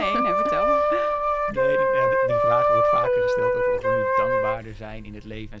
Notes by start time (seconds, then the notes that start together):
0.00 D5
1.55 C5
2.28 D5
3.03 B4
3.82 C5